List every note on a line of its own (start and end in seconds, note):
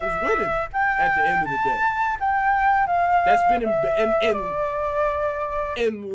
0.00 0.69 E5
0.72 1.45 G5
1.45 2.17 A5
2.20 2.87 G5
2.87 3.59 F5
3.63 4.32 E5
4.32 5.77 D5